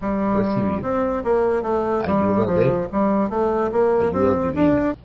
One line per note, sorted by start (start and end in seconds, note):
0.01 0.81 G3
0.81 1.23 C4
1.23 1.62 A#3
1.62 2.03 A3
2.07 2.46 G3
2.46 2.87 F3
2.92 3.29 G3
3.29 3.70 A3
3.72 4.12 A#3
4.12 4.53 C4
4.54 4.94 D4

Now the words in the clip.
recibir ayuda de ayuda divina,